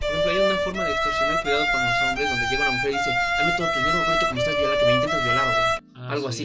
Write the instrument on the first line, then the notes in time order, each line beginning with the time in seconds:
violin
0.01 D5
0.74 E5
1.44 F5
2.15 G5
2.92 F5
3.59 E5
4.36 D5
5.06 E5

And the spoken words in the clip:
Por ejemplo, hay una forma de extorsionar, cuidado con los hombres, donde llega una mujer y dice, dame todo tu dinero, grito que me estás violando, que me intentas violar o Ah, algo sí.